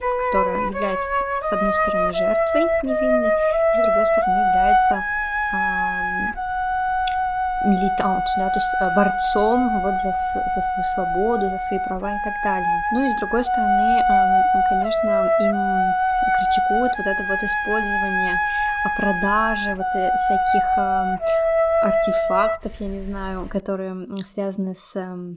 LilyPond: \new Staff \with { instrumentName = "flute" } { \time 4/4 \tempo 4 = 85 b'4 cis''4 dis''4 e''4 | dis''4 e''4 fis''4 gis''4~ | gis''4 fis''2.~ | fis''1~ |
fis''4 gis''2 fis''4~ | fis''4 e''4 fis''2 | gis''1 | fis''2 e''2 | }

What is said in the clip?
которая является с одной стороны жертвой невинной, и с другой стороны является милитант, да, то есть э, борцом вот за, за свою свободу, за свои права и так далее. Ну и с другой стороны, конечно, им критикуют вот это вот использование, продажи вот э, всяких артефактов, я не знаю, которые связаны с